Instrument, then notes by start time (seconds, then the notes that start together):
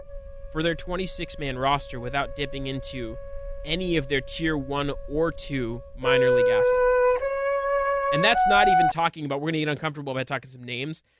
flute
0.00 C#5
6.03 B4
7.20 C#5
8.33 F#5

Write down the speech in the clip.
for their 26 man roster without dipping into any of their tier one or two minor league assets. And that's not even talking about, we're going to get uncomfortable by talking some names.